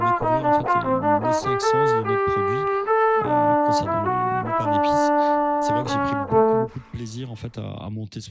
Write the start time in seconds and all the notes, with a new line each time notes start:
0.00 F4
0.22 D#4
0.42 D4
0.67 F4
0.83 C4
1.01 D4
1.22 D#4
1.44 G4
1.62 A4
2.04 G4
2.86 A4
3.25 D4
3.85 E4
4.05 F#4
4.46 E4
4.64 D4
5.87 C#4
6.28 A3